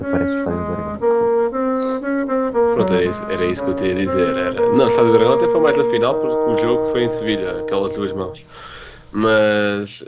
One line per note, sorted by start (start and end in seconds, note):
0.00 0.48 C#4
0.48 0.98 G#3
1.00 1.51 A#3
1.51 2.01 C4
2.01 2.26 C#4
2.27 2.52 C4
2.53 2.77 A#3
2.77 3.03 F#3
3.03 3.54 G#3
3.54 4.04 C#3
4.04 4.55 C4
4.56 6.08 A#3
6.08 8.36 D#3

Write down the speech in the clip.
aparece o Estádio do Dragão, portanto. Pronto, era isso, era isso que eu tinha a dizer. Era... Não, o Estádio do Dragão até foi mais na final porque o jogo foi em Sevilha, aquelas duas mãos. Mas